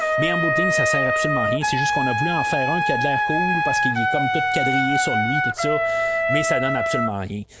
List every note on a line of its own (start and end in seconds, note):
0.00 1.58 D#5
1.60 3.95 G#5
3.95 5.53 F#5
5.57 7.12 E5